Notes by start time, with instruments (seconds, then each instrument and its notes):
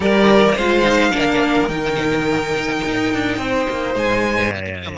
0.00 cello G3, viola G4, violin A#4 D5
0.55 cello G#3, viola F4, violin C5 F5
0.85 viola D#4
1.11 cello A#3, viola D4, violin A#4
1.68 cello D#3, viola D#4, violin G5
2.85 cello D#4
3.13 cello D4
3.37 cello C4, violin C5
3.69 cello A#3
3.94 cello G#3, violin G#5